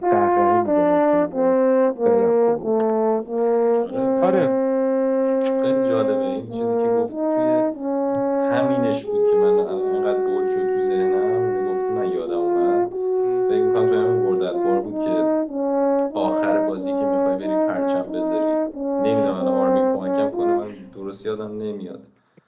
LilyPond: \new Staff \with { instrumentName = "horn" } { \time 4/4 \tempo 4 = 93 f'4 d'4 c'4 ais4 | a4 ais4 c'2~ | c'2 ais4 dis'4 | cis'2 gis'4 fis'4~ |
fis'2. f'4 | fis'2~ fis'8 f'8 dis'4 | cis'4 dis'4 cis'4 dis'8 cis'8 | dis'4 cis'4 c'4 cis'8 f'8 | }